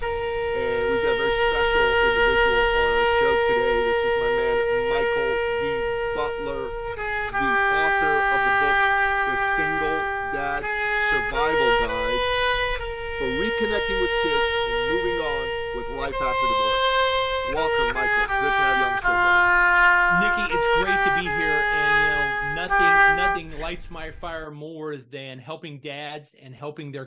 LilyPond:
\new Staff \with { instrumentName = "oboe" } { \time 4/4 \tempo 4 = 82 ais'1~ | ais'1~ | ais'4. gis'8 g'2~ | g'2~ g'8 gis'4 ais'8~ |
ais'16 b'4~ b'16 ais'2~ ais'8~ | ais'2 c''2 | ais'8 gis'8 g'4 f'2 | ais'8 g'8 gis'2 g'4 | }